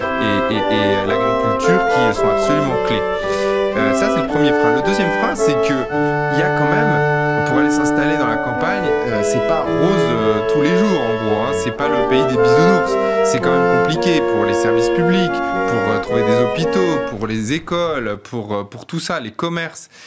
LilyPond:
<<
  \new Staff \with { instrumentName = "clarinet" } { \time 4/4 \tempo 4 = 112 c''4 d''4 e''4 f''4 | e''4 d''2 e''4 | fis''4 g''4 e''4 fis''4~ | fis''1~ |
fis''4 e''4 d''4 cis''4~ | cis''2 d''8 e''8 f''4 | e''4 f''4 cis''2 | f''2 dis''4 cis''4 | }
  \new Staff \with { instrumentName = "viola" } { \time 4/4 g'2. a'8 b'8 | c''2 b'4 c''8 b'8 | a'4 b'4 a'2~ | a'1 |
b'2 gis'4 a'4~ | a'2 g'4 a'4 | ais'4 a'4 f'2~ | f'4 ais'4 b'4 ais'4 | }
  \new Staff \with { instrumentName = "trombone" } { \time 4/4 e'4 d'4 c'4. d'8 | e'8 c'8 a'4 g'2 | d'2 cis'4 d'4~ | d'1~ |
d'4 e'2.~ | e'2 d'4 c'4~ | c'8 ais8 c'4 ais2~ | ais8 cis'4. b4 cis'4 | }
  \new Staff \with { instrumentName = "tuba" } { \time 4/4 c'4 b4 ais4 a4 | g4 fis4 g4 c'4 | d'4 g4 a4 d4~ | d2 d'4. cis'8 |
b8 a8 gis4 e4 a4~ | a2 ais4 a4 | g4 f4 ais2~ | ais4 fis4 gis4 ais4 | }
>>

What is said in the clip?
et l'agriculture qui sont absolument clés. ça, c'est le premier frein. Le deuxième frein, c'est qu'il y a quand même pour aller s'installer dans la campagne, euh, c'est pas rose euh, tous les jours en gros. Hein. C'est pas le pays des bisounours. C'est quand même compliqué pour les services publics, pour euh, trouver des hôpitaux, pour les écoles, pour pour tout ça, les commerces.